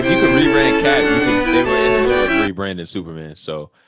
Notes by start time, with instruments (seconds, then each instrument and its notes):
0.00 cello C3, viola E4, violin C5 G5
0.43 cello C#4, violin A4 A5
0.82 cello D4, viola D4, violin F#5
1.04 cello C#4
1.25 cello B3, violin B4
1.44 viola E4, violin G5
1.64 cello A3, viola F#4, violin C#5 A5
2.04 cello B3, violin D5 G5
2.27 cello C#4, viola E4, violin E5